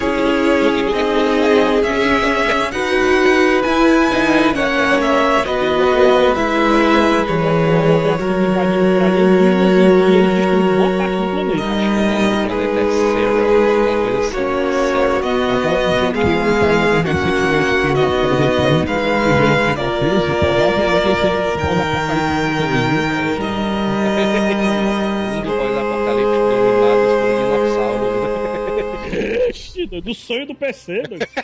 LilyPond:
<<
  \new Staff \with { instrumentName = "violin" } { \time 4/4 \tempo 4 = 66 cis''4 dis''4 e''4 fis''4 | gis''4 fis''8 e''8 dis''4 e''4 | cis''1~ | cis''8. dis''4 b'2 cis''16~ |
cis''8. dis''4 f''4 fis''4 dis''16~ | dis''8. f''4 d''2 g''16~ | g''4.~ g''16 dis''2~ dis''16 | c''1 | }
  \new Staff \with { instrumentName = "violin" } { \time 4/4 gis'2. b'4~ | b'4 cis''4 b'2~ | b'4 ais'2.~ | ais'4.~ ais'16 gis'2 fis'16~ |
fis'4.~ fis'16 gis'4 fis'4~ fis'16~ | fis'8. b'4 ais'2~ ais'16~ | ais'1 | gis'1 | }
  \new Staff \with { instrumentName = "viola" } { \time 4/4 e'4 dis'4 cis'4 fis'4 | e'8 dis'8 cis'4 fis'4 e'4 | gis'4 fis'2.~ | fis'8. dis'2. cis'16~ |
cis'8. b2 cis'4 dis'16~ | dis'4.~ dis'16 f'2 dis'16~ | dis'1~ | dis'1 | }
  \new Staff \with { instrumentName = "cello" } { \time 4/4 cis'4 c'4 cis'4 dis'4 | e'4 ais4 b4 gis4 | e4 fis2.~ | fis8. g4 gis2 ais16~ |
ais8. b4 gis4 ais4 b16~ | b8. gis4 ais2 dis16~ | dis4.~ dis16 g2~ g16 | gis1 | }
>>